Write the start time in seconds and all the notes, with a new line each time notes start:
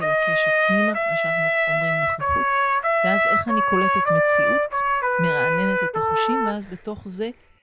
0.00 D#5
0.94 E5
2.20 C#5
2.83 E5
3.48 C#5
4.05 D5
4.71 C#5
5.01 B4
5.93 A4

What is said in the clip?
אלא קשב פנימה, מה שאנחנו אומרים נוכחות, ואז איך אני קולטת מציאות, מרעננת את החושים, ואז בתוך זה